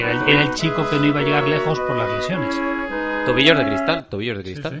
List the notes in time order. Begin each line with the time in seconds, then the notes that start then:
0.00 B2 D#4 F#4 B4
0.57 G#3 G#4 B4 E5
1.15 A#3 F#4 C#5
1.73 B3 B4 D#5
2.27 C#4 E4 G#4 C#5
2.87 G#3 D#4 B4
3.43 C#4 E5